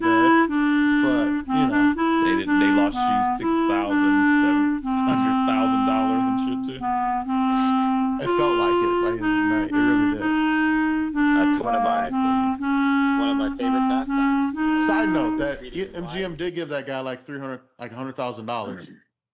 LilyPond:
\new Staff \with { instrumentName = "clarinet" } { \time 4/4 \tempo 4 = 124 e'4 d'2 c'8 d'8 | e'4 d'4 b4 e'4 | d'2 c'2~ | c'2 b4 c'4~ |
c'4 f'2 dis'4 | d'4 dis'2 d'4 | ais4 c'4 cis'2 | c'4 cis'4 dis'2 | }